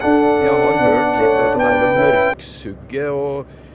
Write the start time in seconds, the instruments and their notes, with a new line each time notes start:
0.00 trombone D4, tuba D4, horn A4, trumpet F#5
0.40 tuba C#4
0.79 tuba B3, horn D5
1.17 tuba A3, horn C#5
1.54 tuba B3, trumpet G5
1.60 horn B4
1.95 tuba C#4, trombone E4